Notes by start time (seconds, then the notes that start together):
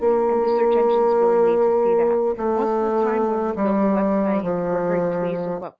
0.00 A#3
2.36 A3
3.55 G3
4.42 F3